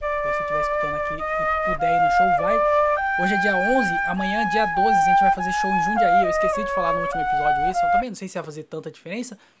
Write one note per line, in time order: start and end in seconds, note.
0.01 1.17 D5
1.17 1.77 D#5
1.78 2.38 F5
2.38 2.96 D5
2.96 4.15 G5
4.16 4.75 G#5
4.75 5.35 G5
5.37 5.96 G#5
5.96 6.23 F5
6.23 6.52 D#5
6.52 7.12 C#5
7.12 7.71 F#5
7.73 8.03 F5